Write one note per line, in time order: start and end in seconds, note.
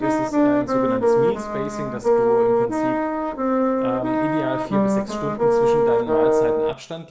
0.00 0.31 D#4
0.31 0.64 D4
0.66 1.00 C4
1.00 1.33 A#3
1.33 2.00 G#3
2.03 2.68 A#3
2.68 3.36 D#4
3.36 4.02 C4
4.02 4.69 D#4
4.69 5.03 G3
5.07 5.37 G#3
5.37 6.05 A#3
6.05 6.73 D#3